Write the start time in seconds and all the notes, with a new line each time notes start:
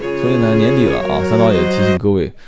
0.00 C#3 F4 G#4 C#5
0.98 F#3 F#4 A#4
1.48 C5 D#5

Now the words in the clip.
所以呢，年底了啊，三刀也提醒各位，